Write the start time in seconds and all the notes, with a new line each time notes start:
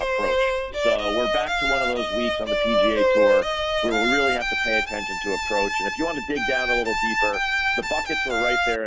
0.00 C5
0.73 D5
0.98 D#5
1.46 F5
1.95 D#5
2.47 D5
2.95 C5
3.41 D#5
3.90 F5
4.41 G5
4.86 A5
6.35 G5
6.85 A5
7.33 G5
7.82 A5
8.05 G5
8.30 F5